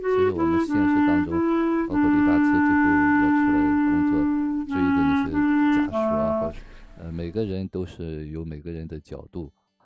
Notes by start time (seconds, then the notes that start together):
0.00 F#4
0.35 E4
0.66 D4
1.27 E4
1.89 D4
4.66 C#4
5.29 D4
5.89 A3